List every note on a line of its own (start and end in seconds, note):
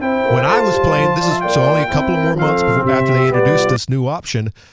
0.00 0.24 C4
0.00 0.47 E4
0.00 1.20 C5
0.00 0.48 G5
0.25 0.48 A#3
0.47 0.71 A3
0.47 1.88 F4
0.47 1.40 A5
0.72 0.96 G3
0.98 1.43 F3
1.20 1.30 D5
1.30 1.42 E5
1.40 1.91 A#3
1.40 1.90 D5
1.40 2.35 G5
1.88 2.33 C4
1.88 2.35 E4
1.88 2.13 C5
2.13 2.36 A#4
2.33 2.81 F3
2.33 3.28 C4
2.33 2.82 A4
2.33 2.85 F5
2.82 3.31 C3
2.82 3.53 G4
2.82 3.33 E5
3.28 3.76 G3
3.28 3.76 B3
3.28 3.76 D5
3.54 3.76 F4